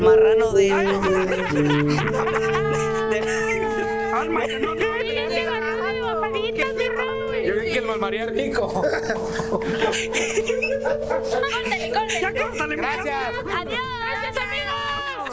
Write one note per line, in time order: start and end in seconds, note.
0.00 0.50 A3
0.50 1.00 G3
1.02 1.49 F#3
1.49 1.99 D3
2.01 15.01 A3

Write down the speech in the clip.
marrano de. Ay, De... Alma, que no, no, yo creo que el malmaría rico. córtale, córtale. Ya córtale, Gracias. Adiós. Gracias, amigos.